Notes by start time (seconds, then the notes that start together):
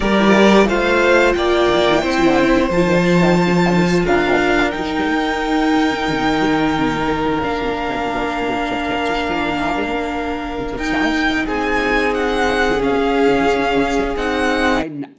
0.00 G3 G4 A#4 D5
0.67 A3 F4 C5 F5
1.32 A#3 D5 G5
2.01 C4 E4 C5
2.70 F3 F4 A5
4.05 D4 A#4 F5
4.70 D#4 G5
6.08 D#3
7.42 A#3 D4 F5
10.77 D#4 G5
11.44 C4 G#4 G#5
12.14 F#5
12.80 C#4 F5
14.15 C4 D#4 F#5